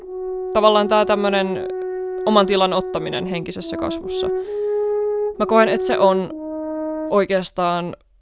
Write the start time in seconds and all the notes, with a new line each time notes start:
0.00 F#4
3.59 E4
4.01 F#4
4.44 G#4
5.34 F#4
6.26 D#4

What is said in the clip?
tavallaan tämä tämmöinen oman tilan ottaminen henkisessä kasvussa. Mä koen, että se on oikeastaan